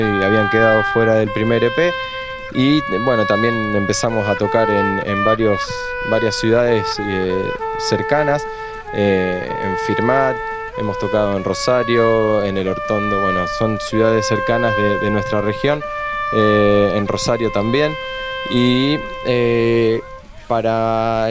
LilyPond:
\new Staff \with { instrumentName = "oboe" } { \time 4/4 \tempo 4 = 95 g'2 c''2 | cis''2~ cis''8 b'8 a'4 | d''8 cis''8 b'4. a'8 gis'8 b'8 | a'2 gis'4 a'4~ |
a'4 b'4 cis''2 | d''2 c''2~ | c''4 d''2 c''4~ | c''1 | }